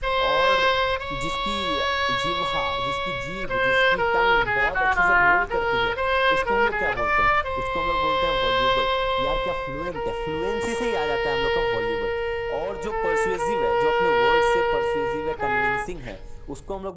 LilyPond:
\new Staff \with { instrumentName = "oboe" } { \time 4/4 \tempo 4 = 121 c''2 cis''2~ | cis''2. c''4 | ais'4 gis'8 fis'8 f'4 ais'4 | c''4 ais'8 gis'8 d''4 c''4~ |
c''1 | ais'1~ | ais'2 a'4 ais'4~ | ais'2. gis'4 | }